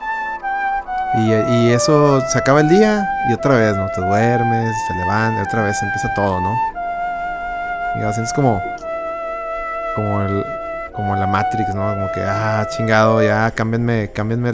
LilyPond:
\new Staff \with { instrumentName = "flute" } { \time 4/4 \tempo 4 = 143 a''4 g''4 fis''4 e''4 | d''4 e''4 fis''4 g''4 | e''4. f''8 g''4 a''4~ | a''4 g''2 a''4 |
f''1~ | f''4 e''2.~ | e''2 fis''2 | e''2. d''4 | }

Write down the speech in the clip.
Y, eso se acaba el día y otra vez, ¿no? Te duermes, te levantas, otra vez empieza todo, ¿no? Y así es como. Como el. Como la Matrix, ¿no? Como que, ah, chingado, ya, cámbienme, cámbienme